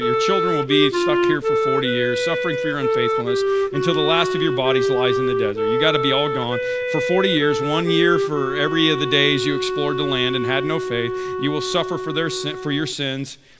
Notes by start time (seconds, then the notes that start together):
0.00 A4
0.68 G4
0.91 F4
1.41 A4
1.83 B4
2.79 A4
3.24 G4
3.70 F#4
4.62 G4
5.54 A4
6.48 B4
7.38 A4
7.83 G4
8.31 F#4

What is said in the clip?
Your children will be stuck here for 40 years, suffering for your unfaithfulness until the last of your bodies lies in the desert. You got to be all gone for 40 years, one year for every of the days you explored the land and had no faith. You will suffer for their for your sins,